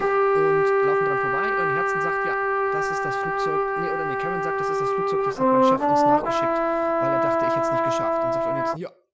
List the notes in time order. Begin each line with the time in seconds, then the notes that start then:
0.00 G4
5.36 C4
5.79 D4
6.24 E4